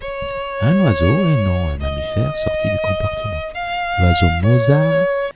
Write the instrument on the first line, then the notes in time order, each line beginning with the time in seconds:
violin
0.01 C#5
1.80 D#5
3.54 F5
4.43 C#5